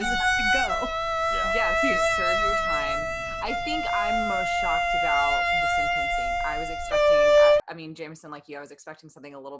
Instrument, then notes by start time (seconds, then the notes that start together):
violin
0.00 F#5
0.68 E5
3.46 F5
6.91 D5